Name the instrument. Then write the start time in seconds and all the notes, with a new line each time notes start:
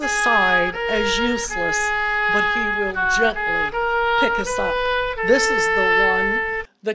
oboe
0.01 G#4
0.73 A#4
1.49 G#4
2.94 F#4
3.34 G#4
3.72 A#4
4.45 B4
5.16 A4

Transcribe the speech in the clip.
aside as useless, but He will gently pick us up. This is the one, the